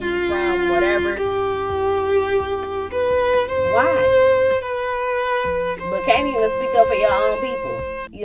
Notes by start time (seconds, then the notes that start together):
0.00 F4
1.16 G4
2.91 B4
3.48 C5
4.62 B4
5.79 C5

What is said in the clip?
you from, whatever. Why? But can't even speak up for your own people. You